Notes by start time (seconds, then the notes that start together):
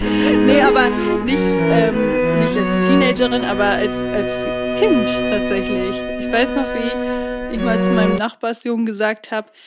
0.00 G#2 B3 D#4 G#4
0.63 G#3
0.95 F4
1.25 F#3 C#4 F#4 A#4
1.57 E3
1.89 D#3 B3 B4
2.22 E3
2.50 F#3 C#5
2.86 A#3
3.15 B2 B3 D#5
6.29 B3
7.57 F#3 A#3 C#5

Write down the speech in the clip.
nee, aber nicht, ähm, nicht als Teenagerin, aber als, als Kind tatsächlich. Ich weiß noch, wie ich mal zu meinem Nachbarsjungen gesagt habe,